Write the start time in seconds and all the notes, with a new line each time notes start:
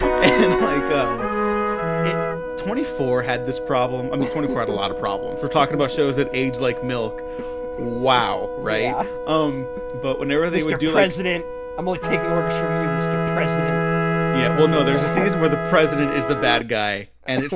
0.00 B3 D#4 F#4 B4
0.58 A#3 C#4 C#5
1.17 G#3 G#4 B4 D#5
1.76 E3 E5
2.34 B3 D#4 F#5
12.01 E3 G#4 E5
16.03 E4
16.34 D#4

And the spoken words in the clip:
and like um, it twenty four had this problem. I mean, twenty four had a lot of problems. We're talking about shows that age like milk. Wow, right? Yeah. Um, but whenever they Mr. would do like President, I'm only taking orders from you, Mr. President. Yeah, well, no, there's a season where the president is the bad guy, and it's